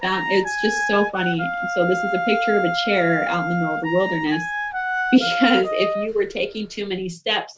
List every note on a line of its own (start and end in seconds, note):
0.00 0.43 A#5
0.43 1.11 G#5
1.13 1.35 F#5
1.37 3.83 F5
3.83 4.28 A#5
4.29 4.72 G#5
4.72 5.17 F#5
5.19 5.63 F5
5.63 6.08 D#5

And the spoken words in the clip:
found it's just so funny. And so this is a picture of a chair out in the middle of the wilderness because if you were taking too many steps